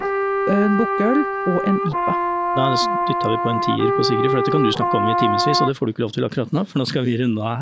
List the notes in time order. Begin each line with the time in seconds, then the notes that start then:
0.00 G4
1.93 F4
3.78 G4
4.78 F4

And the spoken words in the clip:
en bukkøl og en IPA. Da dytta vi på en tier på Sigrid, for dette kan du snakke om i timevis, og det får du ikke lov til akkurat nå, for nå skal vi runde av